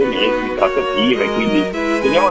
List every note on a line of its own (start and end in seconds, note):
0.00 0.58 B3
0.00 0.57 D#4
0.00 1.16 F#4
0.00 0.56 B4
0.57 1.14 A#3
0.57 1.73 F#4
0.57 1.12 C#5
1.12 1.43 G#3
1.12 1.73 A#4
1.12 1.70 D#5
1.46 1.71 F#3
1.71 2.28 G#3
1.71 2.02 E4
1.71 2.29 B4
1.71 2.01 E5
2.01 2.29 D#4
2.01 2.29 G#5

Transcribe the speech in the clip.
e mesi di trattative, quindi dobbiamo